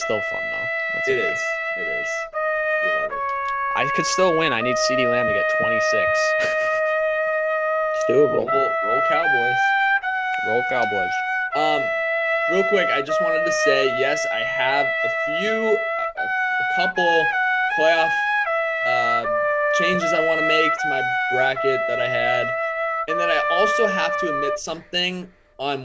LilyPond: \new Staff \with { instrumentName = "trumpet" } { \time 4/4 \tempo 4 = 78 e''2. dis''4 | cis''2 dis''2~ | dis''2. e''4 | g''4 fis''2 e''4~ |
e''4 dis''4 e''2~ | e''4 fis''4 gis''8 fis''8 gis''4 | e''4 d''4 e''4 fis''4 | e''2 d''2 | }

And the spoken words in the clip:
still fun though. It's It okay. is. It is. We love it. I could still win. I need CeeDee Lamb to get 26. It's doable. Roll, roll Cowboys. Roll Cowboys. Um, real quick, I just wanted to say yes, I have a few, a, a couple playoff uh, changes I want to make to my bracket that I had, and then I also have to admit something on